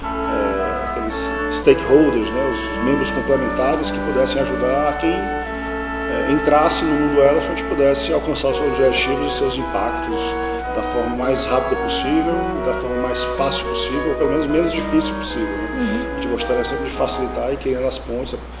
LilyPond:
<<
  \new Staff \with { instrumentName = "flute" } { \time 4/4 \tempo 4 = 110 a'4 e''4 cis''4 b'4 | cis''2 d''4 b'4 | d''4 fis''4 e''2~ | e''2.~ e''8 fis''8~ |
fis''4. gis''4 fis''4.~ | fis''8 e''4 fis''4. e''8 dis''8~ | dis''8 cis''4 dis''4 e''8 dis''8 cis''8 | b'8 ais'8 b'4 ais'4 gis'4 | }
  \new Staff \with { instrumentName = "oboe" } { \time 4/4 e'2 a'4 gis'4 | a'2. g'4 | a'1~ | a'2.~ a'8 cis''8~ |
cis''8 d''16 dis''16 cis''16 dis''16 b'4 cis''4 dis''8~ | dis''8 cis''2 b'8 ais'8 b'8~ | b'8 ais'8 cis''4 b'4 ais'4 | gis'2 g'4 dis'4 | }
  \new Staff \with { instrumentName = "clarinet" } { \time 4/4 cis'4 b4 cis'8 d'8 e'4~ | e'2 d'2~ | d'2 cis'2~ | cis'2.~ cis'8 fis'8~ |
fis'4. e'2 dis'8~ | dis'8 gis'4 cis'4 fis'4.~ | fis'2~ fis'8 gis'8 dis'4~ | dis'4 e'8 cis'8 ais8 b16 cis'16 b4 | }
  \new Staff \with { instrumentName = "bassoon" } { \time 4/4 a4 gis4 a4 e4 | a4 g4 fis4 g4 | fis4 d4 a2~ | a2.~ a8 ais8~ |
ais8 b4 e'4 ais4 b8~ | b8 cis'8 b8 ais8 gis8 fis4 b8~ | b8 fis8 ais8 b8 ais8 gis8 g4 | gis4 cis4 dis4 gis,4 | }
>>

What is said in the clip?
é, aqueles stakeholders, né, os, os, membros complementares que pudessem ajudar a quem é, entrasse no mundo Elephant pudesse alcançar os seus objetivos e seus impactos da forma mais rápida possível, da forma mais fácil possível, ou pelo menos menos difícil possível. Né? Uhum. A gente gostaria sempre de facilitar e criar as pontes